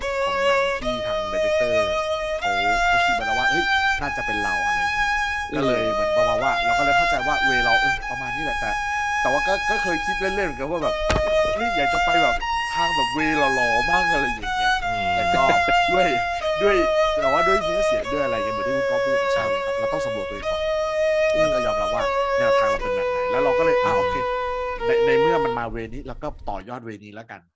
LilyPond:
\new Staff \with { instrumentName = "violin" } { \time 4/4 \tempo 4 = 75 cis''4 dis''2 f''4 | g''4 gis''2 dis''4 | f''4 g''4 gis''2~ | gis''4. dis''4 f''4 ais''8~ |
ais''8 gis''4. fis''8 f''4.~ | f''8 dis''4 e''8 dis''8 cis''4.~ | cis''4. dis''2 cis''8~ | cis''8 b'2~ b'8 ais'4 | }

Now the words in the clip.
ของหนังที่ทาง director เขาเขาคิดมาแล้วว่า เอ้ยน่าจะเป็นเราอะไรเงี้ย ก็เลยเหมือนประมาณว่า เราก็เลยเข้าใจว่า way เราเออประมาณนี้แหละแต่ แต่ว่าก็ก็เคยคิดเล่นๆเหมือนกันว่าแบบเฮ้ยอยากจะไปแบบ ทางแบบ way หล่อๆมั่งอะไรอย่างเงี้ยอืมแต่ก็ ด้วยด้วยแต่ว่าด้วยเนื้อเสียงด้วยอะไรเงี้ยเหมือนที่คุณก้อพูดอะใช่ครับเลยครับ เราต้องสำรวจตัวเองก่อนอืมแล้วก็ยอมรับว่าแนวทางเราเป็นแบบไหน แล้วเราก็เลยอะอืมโอเคในในเมื่อมันมาเวนี้เราก็ต่อยอดเวนี้แล้วกัน